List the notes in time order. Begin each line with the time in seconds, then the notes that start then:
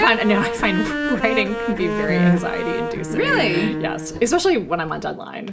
0.00 A#3
0.60 D#4
0.89 D4
1.18 C4
1.46 A#3
1.79 G#3
2.08 F3
2.37 A#3
2.96 D#3